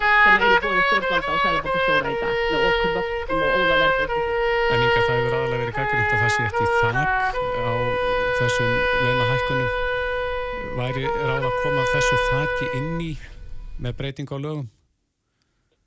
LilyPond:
\new Staff \with { instrumentName = "oboe" } { \time 4/4 \tempo 4 = 147 gis'4 ais'8 cis''4 c''8 cis''4 | c''4 ais'2. | c''2 ais'2~ | ais'2 gis'2 |
ais'4 fis'4 b'2~ | b'1~ | b'2. ais'4 | b'1 | }